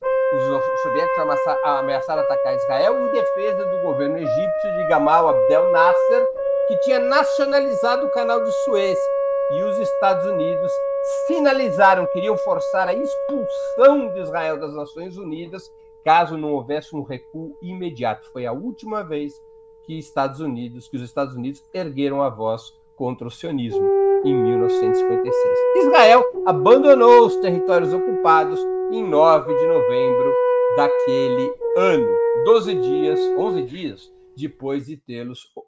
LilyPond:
\new Staff \with { instrumentName = "horn" } { \time 4/4 \tempo 4 = 57 c''2 cis''2 | dis''4 c''4 cis''2~ | cis''1~ | cis''2 a'2~ |
a'1~ | a'2~ a'8 g'8 fis'4 | b'4 fis'2. | b'2 ais'4 fis'4 | }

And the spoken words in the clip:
Os soviéticos ameaçaram atacar Israel em defesa do governo egípcio de Gamal Abdel Nasser, que tinha nacionalizado o canal de Suez. E os Estados Unidos sinalizaram, queriam forçar a expulsão de Israel das Nações Unidas, caso não houvesse um recuo imediato. Foi a última vez que Estados Unidos, que os Estados Unidos ergueram a voz contra o sionismo em 1956. Israel abandonou os territórios ocupados em 9 de novembro daquele ano, 12 dias, 11 dias depois de tê-los